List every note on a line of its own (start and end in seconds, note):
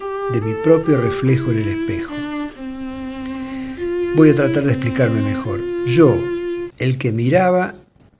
0.00 0.41 G4
0.41 0.83 A4
0.83 1.25 G4
1.27 2.08 E4
2.08 2.50 D4
2.56 3.77 C4
3.77 4.40 F4
4.40 4.61 E4
4.66 5.44 C4
5.44 6.70 F4